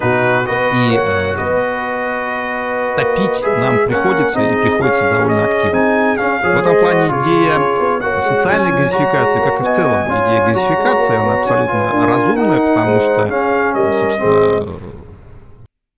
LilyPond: <<
  \new Staff \with { instrumentName = "trumpet" } { \time 4/4 \tempo 4 = 131 b'4 dis''4 fis''4 dis''4~ | dis''2.~ dis''8 e''8~ | e''8 fis''4 dis''4 f''4 dis''8~ | dis''8 gis''4 f''4 dis''4 cis''8~ |
cis''4. fis''4 gis''4 ais''8~ | ais''4 gis''2 ais''4~ | ais''4 gis''2 fis''4~ | fis''4 f''4 dis''2 | }
  \new Staff \with { instrumentName = "horn" } { \time 4/4 fis'4 b'4 cis''4 b'4~ | b'1~ | b'8 ais'4 gis'2~ gis'8~ | gis'2 cis''8 c''4 gis'8~ |
gis'4. cis''2~ cis''8~ | cis''4 dis''4 cis''2~ | cis''4. b'8 ais'2 | c''4 gis'4 ais'4 gis'4 | }
  \new Staff \with { instrumentName = "trombone" } { \time 4/4 dis'4 fis'2.~ | fis'2.~ fis'8 gis'8~ | gis'8 cis'4 dis'4 cis'4.~ | cis'8 dis'4 cis'8 gis'4 fis'8 f'8~ |
f'4. fis'4 cis'4 fis'8~ | fis'2 f'4 fis'4~ | fis'4. f'4. dis'4~ | dis'4 cis'2 c'4 | }
  \new Staff \with { instrumentName = "tuba" } { \time 4/4 b,4 b4 ais4 b4~ | b2~ b8 ais4 gis8~ | gis8 ais4 c'4 cis'4.~ | cis'8 c'4 cis'8 f8 gis4 cis8~ |
cis8 cis'8 b8 ais8 gis8 fis8 f8 fis8 | gis8 ais8 b4 cis'4 fis8 gis8 | ais8 b8 cis'4 d'4 dis'4 | gis4 cis'4 g4 gis4 | }
>>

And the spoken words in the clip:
и э, топить нам приходится, и приходится довольно активно. В этом плане идея социальной газификации, как и в целом идея газификации, она абсолютно разумная, потому что, э, собственно,